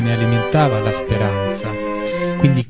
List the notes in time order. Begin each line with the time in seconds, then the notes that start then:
0.00 B3 G4 D5 G5
0.52 C4 C5 D#5
1.07 G3 B4 D5
1.45 F4
1.57 G#3 D#4 C5
2.11 F3 F4
2.36 C4